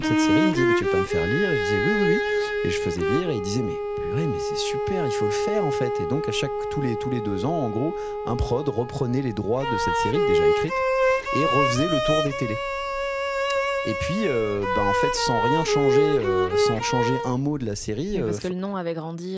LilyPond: \new Staff \with { instrumentName = "violin" } { \time 4/4 \tempo 4 = 111 dis'4 f'8 g'8 gis'2~ | gis'4. g'8 gis'2~ | gis'1~ | gis'1~ |
gis'4.~ gis'16 ais'4 gis'4 c''16~ | c''8. cis''4 dis''4 cis''4~ cis''16~ | cis''2. b'4 | ais'4 gis'4 fis'8 gis'8 ais'4 | }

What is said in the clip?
de cette série. Ils me disaient bah, tu veux pas me faire lire? Je disais oui oui oui. Et je faisais lire et ils disaient mais purée mais c'est super il faut le faire en fait. Et donc à chaque tous les tous les deux ans en gros un prod reprenait les droits de cette série déjà écrite et refaisait le tour des télés et puis, euh, bah, en fait, sans rien changer, euh, sans changer un mot de la série, Oui, parce euh, que le nom avait grandi.